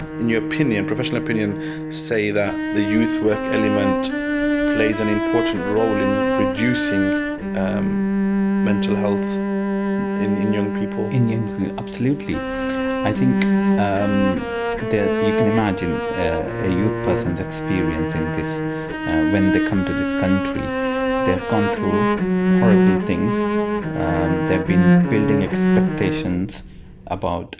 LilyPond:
\new Staff \with { instrumentName = "cello" } { \time 4/4 \tempo 4 = 73 dis2. dis'4 | c'4 d'4 e'8. b16 c'4 | d'4 g2.~ | g2. c'4 |
g4 c'8 ais8 a4 ais4 | ais,4 dis2 dis'4 | cis'4 c'4 ais8 gis8 fis4 | gis4 dis4 f8 cis8 fis8 dis8 | }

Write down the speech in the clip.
in your opinion, professional opinion, say that the youth work element plays an important role in reducing um, mental health in, in young people? in young people absolutely i think um, there you can imagine uh, a youth person's experience in this uh, when they come to this country they have gone through horrible things um, they've been building expectations about